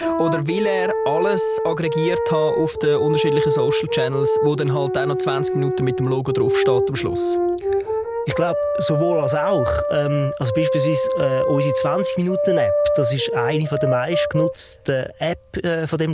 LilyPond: \new Staff \with { instrumentName = "horn" } { \time 4/4 \tempo 4 = 132 e'4 a'2. | ais'2 a'2~ | a'8 ais'8 a'4 fis'2~ | fis'4.~ fis'16 g'4. f'8.~ |
f'8. g'8 a'8 ais'8 c''8 d''4~ d''16~ | d''2. c''4~ | c''2. d''4~ | d''4 ais'4 dis''4 d''8 c''8 | }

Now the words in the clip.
oder will er alles aggregiert haben auf den unterschiedlichen Social Channels, wo dann halt auch noch 20 Minuten mit dem Logo draufsteht am Schluss? Ich glaube, sowohl als auch. Ähm, also beispielsweise äh, unsere 20-Minuten-App, das ist eine der meistgenutzten App äh, von dem